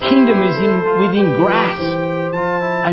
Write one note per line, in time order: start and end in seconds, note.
0.00 0.28 C4
0.00 0.85 E4
0.00 0.54 G4
0.00 1.15 C5
0.28 0.57 B3
0.54 1.15 A3
0.54 1.12 A4
0.85 1.14 F4
1.15 1.43 G3
1.15 2.35 G4
1.15 1.75 B4
1.15 2.31 G5
1.43 1.72 F3
1.76 2.31 E3
1.76 2.88 C5
2.31 2.88 F3
2.31 2.61 F4
2.31 2.88 A5
2.61 2.88 E4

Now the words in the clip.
kingdom is in, within grasp. A